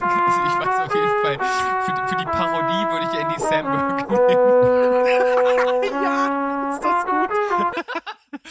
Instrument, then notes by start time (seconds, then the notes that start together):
trombone
0.00 F4
0.64 F#4
0.90 G#4
1.39 F#4
2.26 E4
3.43 D#4
3.63 C#4
4.10 B3
5.90 C#4
6.82 F4
7.06 F#4
7.29 G#4
7.50 F4